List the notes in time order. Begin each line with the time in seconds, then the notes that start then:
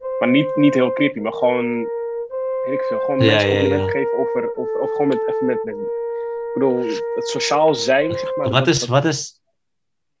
0.00 C5
1.16 A#4
2.30 C5
3.43 A#4
4.54 A4
5.69 A#4
7.98 C5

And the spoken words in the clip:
maar niet, niet heel creepy, maar gewoon, weet ik veel, gewoon Ja, mensen ja. geven, of, er, of, of gewoon met, even met, met, ik bedoel, het sociaal zijn, zeg maar. Wat dat- is, dat- wat is,